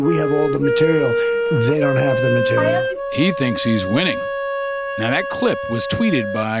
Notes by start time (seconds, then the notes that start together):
0.00 G#4
0.59 A#4
1.76 C5
2.94 C#5